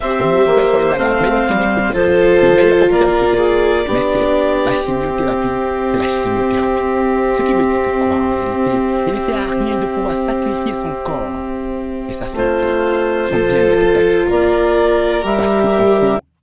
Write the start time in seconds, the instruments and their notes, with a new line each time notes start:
0.00 bassoon C4, viola G4, violin C5, clarinet E5
0.46 bassoon A#3
0.97 bassoon A3, viola C4, clarinet F5
1.48 bassoon G3
1.93 bassoon F3, viola F4, violin A4, clarinet C5
2.89 bassoon A#3, violin A#4, clarinet D5
3.36 violin G#4
3.86 bassoon B3, viola D4, violin G4
4.84 viola C4, bassoon C4, clarinet E5
12.32 bassoon A3, violin F4, clarinet C5
13.29 bassoon F3, viola F4, violin A4
14.26 bassoon A#3, violin A#4, clarinet D5
15.22 bassoon G3, viola G4, clarinet E5